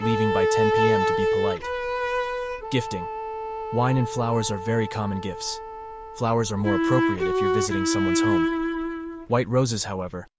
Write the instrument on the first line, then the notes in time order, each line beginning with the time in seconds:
violin
0.00 A4
1.61 B4
2.60 A4
6.63 E4
7.19 F#4
7.69 E4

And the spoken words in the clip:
leaving by 10 p.m. to be polite. Gifting. Wine and flowers are very common gifts. Flowers are more appropriate if you're visiting someone's home. White roses, however,